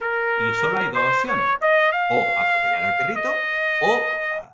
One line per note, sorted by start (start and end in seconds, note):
0.00 0.94 A#4
0.94 1.25 C5
1.27 1.58 C#5
1.61 1.91 D#5
1.91 3.15 F5
3.15 4.41 D#5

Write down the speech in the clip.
y solo hay dos opciones, o atropellar al perrito o